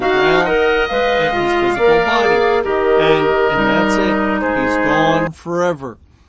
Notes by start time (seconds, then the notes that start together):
0.00 D#4 F#4 F5 F#5
0.45 A#4 D#5
0.87 G#3 B4 F5
1.32 F4
1.74 A#3 A#4 D5
2.20 G#4
2.63 D#3 G4 A#4 D#5
3.53 G3 D#4
4.40 G#3 G#4 C5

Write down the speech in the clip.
the ground, uh, his physical body. And, and that's it. He's gone forever.